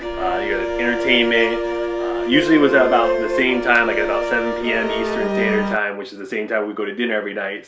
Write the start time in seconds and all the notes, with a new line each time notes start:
0.00 A#3 F4 A#4 D5
2.31 A3 C5
3.45 A#3 A#4 D5
4.62 A3 G4 D#5
5.19 G3